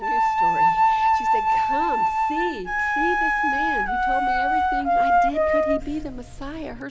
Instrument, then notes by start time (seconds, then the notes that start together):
flute
0.00 A5
2.65 G#5
3.86 F#5
4.84 F5
5.33 D#5